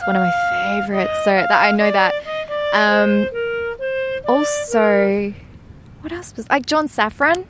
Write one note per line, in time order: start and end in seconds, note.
0.00 0.89 F5
0.91 1.35 D#5
1.35 1.78 F5
1.78 2.22 D5
2.24 2.47 D#5
2.47 2.87 D5
2.87 3.31 C5
3.31 3.76 A#4
3.78 4.23 C5
4.23 4.67 D5
4.67 5.12 A#4